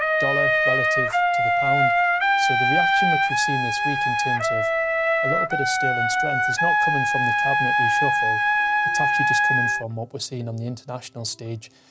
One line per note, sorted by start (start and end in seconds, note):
0.00 1.09 D#5
1.12 2.20 F5
2.20 3.29 G5
3.29 4.38 G#5
4.39 5.48 E5
5.49 6.57 F#5
6.57 9.83 G#5